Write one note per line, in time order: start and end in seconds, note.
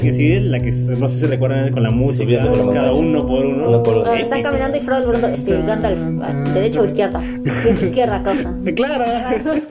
0.00 2.40 B2
2.41 3.60 B3
3.60 4.80 A#3
4.80 9.59 B3